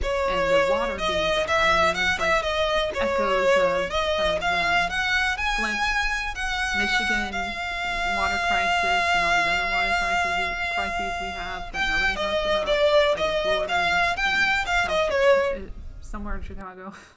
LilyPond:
\new Staff \with { instrumentName = "violin" } { \time 4/4 \tempo 4 = 123 cis''2 dis''4 e''4 | fis''8 e''8 dis''4 cis''2 | dis''4 f''4 fis''4 gis''4~ | gis''4 fis''2 f''4~ |
f''1~ | f''1 | g''4 dis''4 d''4 dis''4 | f''4 g''4 f''8 dis''8 cis''4 | }